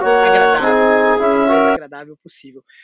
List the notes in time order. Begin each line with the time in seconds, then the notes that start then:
0.00 A#3 F#4 C#5 F#5
0.59 C4 D#4 G#4 G#5
1.19 C#4 E4 E5
1.47 F#4 A#4